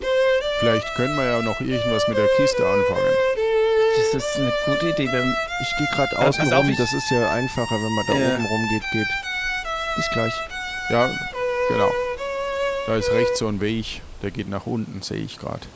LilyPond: \new Staff \with { instrumentName = "violin" } { \time 4/4 \tempo 4 = 143 c''4 d''4 e''2 | d''4 c''4 b'4 c''4 | a'2 d''2 | e''4 f''2 g''4 |
a''2 ais''2 | a''4 g''4 fis''4 e''4~ | e''4 fis''2 b'4~ | b'4 cis''2 b'4 | }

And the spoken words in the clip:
Vielleicht können wir ja noch irgendwas mit der Kiste anfangen. Das ist eine gute Idee. Wir, Ich gehe gerade pass außen auf, rum, das ist ja einfacher, wenn man da Ja. oben rumgeht, geht. Bis gleich. Ja, genau. Da ist rechts so ein Weg, der geht nach unten, sehe ich gerade.